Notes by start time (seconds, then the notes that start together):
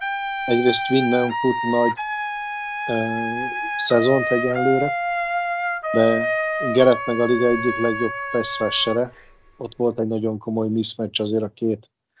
0.00 G5
1.29 A#5
1.96 G#5
3.89 D#5
4.54 F5
5.82 D#5
6.77 C#5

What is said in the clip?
Egyrészt Vinnen fut nagy uh, szezont egyenlőre, de Geret meg a liga egyik legjobb pass Ott volt egy nagyon komoly mismatch azért a két